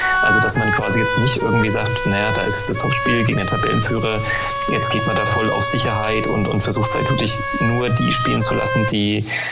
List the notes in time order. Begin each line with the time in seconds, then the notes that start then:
0.00 F#4
0.54 G#4
0.81 B4
1.39 A#4
1.65 B4
2.73 C#5
3.31 D#5
3.87 C#5
6.74 C5
7.27 C#5
7.86 D#5
8.39 C5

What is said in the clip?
Also dass man quasi jetzt nicht irgendwie sagt, naja, da ist das Topspiel gegen den Tabellenführer, jetzt geht man da voll auf Sicherheit und, und versucht vielleicht wirklich nur die spielen zu lassen, die